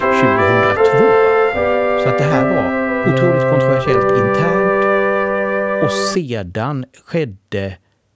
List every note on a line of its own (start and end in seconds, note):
0.00 0.38 C4
0.00 0.75 E4
0.00 0.76 G4
0.00 0.37 C5
0.37 0.76 B3
0.37 0.76 D5
0.75 1.53 A3
0.75 1.52 A4
0.75 1.53 C5
0.75 2.29 F5
1.54 2.30 B3
1.54 6.15 G4
1.54 2.69 D5
2.30 3.04 C4
2.30 3.85 E5
2.71 2.87 C5
2.87 3.06 B4
3.04 3.81 C3
3.10 3.84 C5
3.84 6.15 G3
3.84 6.15 B4
3.84 6.15 D5